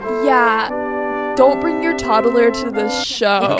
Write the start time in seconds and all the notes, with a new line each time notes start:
0.00 A3 E4 A4 C5
0.67 B3 D4 G4 D5
1.36 C4 E5
2.04 C4
2.35 A4
2.72 D4 B4 F5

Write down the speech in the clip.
yeah. Don't bring your toddler to this show.